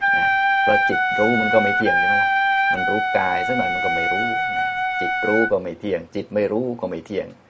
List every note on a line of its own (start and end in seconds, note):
0.00 0.91 G5
0.91 1.83 F#5
1.84 2.76 G5
2.76 5.53 F#5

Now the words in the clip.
นะเพราะจิตรู้มันก็ไม่เที่ยงใช่ไหมล่ะมันรู้กายสักหน่อยมันก็ไม่รู้นะจิตรู้ก็ไม่เที่ยง จิตไม่รู้ก็ไม่เที่ยง